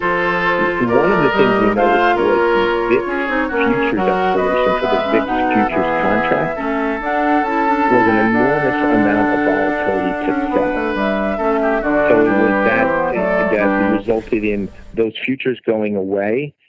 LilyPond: <<
  \new Staff \with { instrumentName = "flute" } { \time 4/4 \tempo 4 = 137 c''2 d''4 dis''4 | f''4 cis''2.~ | cis''4 fis''4 dis''4 e''4 | fis''4 e''2. |
fis''4 a''4. g''8 fis''4~ | fis''1~ | fis''4 e''2 d''4 | b'4 c''4 d''4 b'4 | }
  \new Staff \with { instrumentName = "oboe" } { \time 4/4 a'2 ais'2 | c''4 ais'2 gis'4 | fis'8 gis'8 ais'4 b'2~ | b'8 a'8 gis'2 a'4~ |
a'1~ | a'1 | b'2 a'8 g'8 fis'4 | g'2 a'4 g'4 | }
  \new Staff \with { instrumentName = "clarinet" } { \time 4/4 f'2. g'4 | f'2.~ f'8 dis'8 | cis'4 fis'2 b8 cis'8 | dis'4 b2 cis'4 |
d'4 e'8 d'8 e'4 d'4~ | d'1~ | d'2 cis'4 d'4~ | d'4 c'8 b8 a4 d'4 | }
  \new Staff \with { instrumentName = "bassoon" } { \time 4/4 f2 ais8 a8 g4 | a4 ais2 cis'8 c'8 | ais4 fis4 b4 gis4 | b,4 e2 a4 |
d'4 cis'2 d'4 | d2 d'4. cis'8 | b8 a8 g4 a4 d4 | g4 e4 fis4 g4 | }
>>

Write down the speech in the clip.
One of the things we noticed was the VIX futures expiration for the VIX futures contract was an enormous amount of volatility to sell. So it was that that resulted in those futures going away.